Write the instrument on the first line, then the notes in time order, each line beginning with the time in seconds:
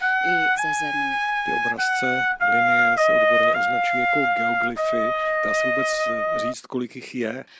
trumpet
0.00 F#5
0.56 G#5
1.76 F#5
2.39 F5
2.96 D#5
3.54 F5
4.76 D#5